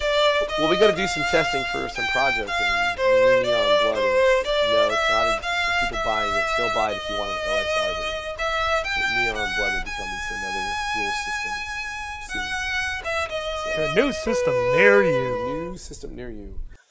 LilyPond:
\new Staff \with { instrumentName = "violin" } { \time 4/4 \tempo 4 = 122 d''4 dis''4 f''2 | g''4 f''4 c''4 d''4 | c''4 d''4 e''4 f''4 | e''2 dis''2~ |
dis''4 e''4 g''4 fis''4 | gis''1~ | gis''4 fis''4. e''8 dis''4~ | dis''4 b'2. | }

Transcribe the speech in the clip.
Well, we got to do some testing for some projects, and New Neon Blood is no, it's not a, for people buying it. Still buy it if you want an OSR version, but Neon Blood will be coming to another rule system soon. So, to a new system near you. New system near you.